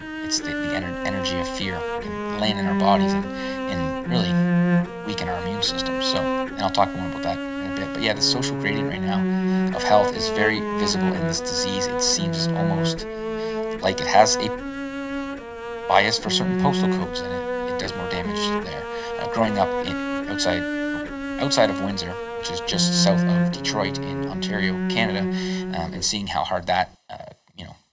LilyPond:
\new Staff \with { instrumentName = "cello" } { \time 4/4 \tempo 4 = 74 dis'8 d'8 c'4 ais8 gis8 g4 | c'4 f4 ais4 c'4 | cis'2 cis4 fis4 | b8 a8 gis8 fis16 e16 b4 e4 |
a4 b4 cis'4 ais4 | fis4 b4 ais8 gis8 ais4 | b8 cis'8 d'4 cis'4 ais4 | f4 cis4 fis2 | }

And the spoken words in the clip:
it's the, the ener- energy of fear can land in our bodies and, and really weaken our immune system. So, and I'll talk more about that in a bit. But yeah, the social gradient right now of health is very visible in this disease. It seems as almost like it has a bias for certain postal codes and it, it does more damage there. Uh, growing up in, outside outside of Windsor, which is just south of Detroit in Ontario, Canada, um, and seeing how hard that uh, you know